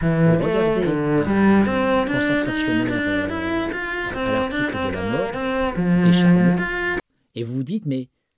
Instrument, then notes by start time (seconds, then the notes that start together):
cello
0.01 E3
0.41 A3
0.85 D3
1.26 G3
1.66 C4
2.07 D4
2.46 D#4
2.88 D4
3.29 E4
3.72 F4
4.13 C4
4.51 D4
4.72 C4
4.93 A#3
5.33 C4
5.76 F3
6.57 F4